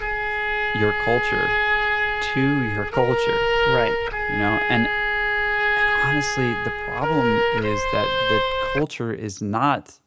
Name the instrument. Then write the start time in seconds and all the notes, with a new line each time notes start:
oboe
0.00 G#4
2.92 A#4
4.11 G#4
7.02 A#4
7.63 C5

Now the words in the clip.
your culture to your culture? Right. you know and and honestly the problem is that the culture is not